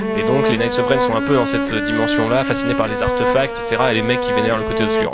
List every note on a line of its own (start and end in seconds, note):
0.00 0.56 A3
0.56 1.13 B3
1.13 1.69 C#4
1.71 2.26 D4
2.26 2.83 C#4
2.87 3.37 B3
3.37 3.94 A#3
3.94 4.51 B3
4.53 5.07 A3